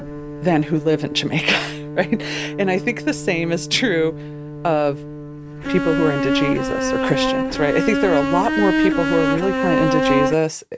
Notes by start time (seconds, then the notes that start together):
0.00 D3
5.64 C#4
6.55 C4
7.54 C#4
8.45 D#4
8.91 C#4
9.39 C4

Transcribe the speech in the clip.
than who live in jamaica right? And I think the same is true of people who are into Jesus or Christians, right? I think there are a lot more people who are really kind of into Jesus